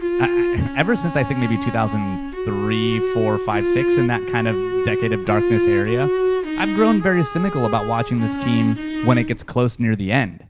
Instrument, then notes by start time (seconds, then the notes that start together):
viola
0.00 F4
0.58 C#4
2.32 F#4
3.52 F4
4.09 F#4
5.27 F4
5.85 F#4
6.43 D#4
6.99 G#4
8.18 C#4
8.75 D#4